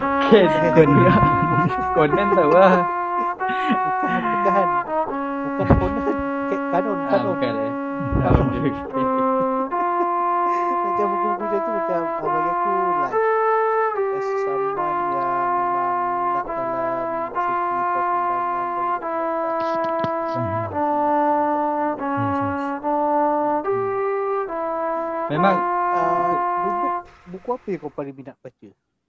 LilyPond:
\new Staff \with { instrumentName = "trombone" } { \time 4/4 \tempo 4 = 71 cis'8 dis'8 f'4 fis'8 f'4. | fis'4 f'8. dis'16 cis'2~ | cis'2~ cis'8 c'4 f'8~ | f'4. e'4 f'4 a'8~ |
a'8 g'4 f'2 e'8~ | e'8 f'2 e'4.~ | e'8 d'4. cis'4 d'4 | g'4 e'4 f'2 | }